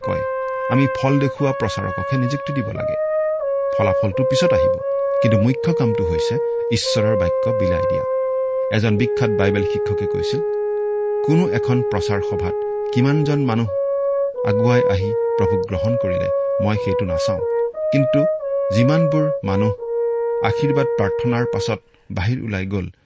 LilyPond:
\new Staff \with { instrumentName = "horn" } { \time 4/4 \tempo 4 = 88 c''2 cis''2 | dis''4 cis''4 c''4 cis''4 | ais'2 c''2~ | c''4 gis'2.~ |
gis'1 | cis''4 b'4 ais'4 cis''4~ | cis''8 b'8 cis''8 ais'8 dis''4 cis''4~ | cis''8 b'8 ais'2. | }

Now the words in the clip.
কয় আমি ফল দেখুওৱা প্ৰচাৰককহে নিযুক্তি দিব লাগে। ফলাফলটো পিছত আহিব কিন্তু মুখ্য কামটো হৈছে ঈশ্বৰৰ বাক্য বিলাই দিয়া। এজন বিখ্যাত বাইবেল শিক্ষকে কৈছিল কোনো এখন প্ৰচাৰ সভাত কিমানজন মানুহ আগুৱাই আহি প্ৰভুক গ্ৰহণ কৰিলে মই সেইটো নাচাওঁ। কিন্তু যিমানবোৰ মানুহ আশীৰ্বাদ প্ৰাৰ্থনাৰ পাছত বাহিৰ ওলাই গ'ল